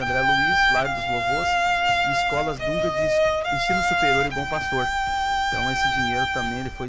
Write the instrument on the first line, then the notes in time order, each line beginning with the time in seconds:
violin
0.00 G5
0.85 F5
2.59 D#5
3.44 F5
4.30 G5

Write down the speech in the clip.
André Luiz, Lar dos Vovôs e Escolas Dunga de Ensino Superior e Bom Pastor. Então esse dinheiro também ele foi